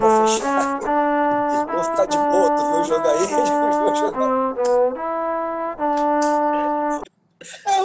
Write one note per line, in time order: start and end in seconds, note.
0.00 0.40 A3
0.40 0.82 C#4
0.86 1.67 D4
1.67 2.08 E4
2.08 2.89 D4
2.89 3.29 E4
3.29 4.12 D4
4.14 4.55 C4
4.55 4.95 B3
4.95 5.77 E4
5.77 7.02 D4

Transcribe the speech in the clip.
tá fechada. Vamos ficar de boa, tu viu o jogo aí? Viu o jogo aí? É,